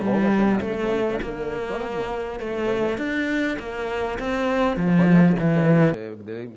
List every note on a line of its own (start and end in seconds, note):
0.00 0.59 G3
0.60 1.20 A3
1.21 2.40 A#3
2.40 2.98 A3
2.98 3.57 D4
3.59 4.18 A#3
4.19 4.76 C4
4.76 5.35 F3
5.39 5.94 E3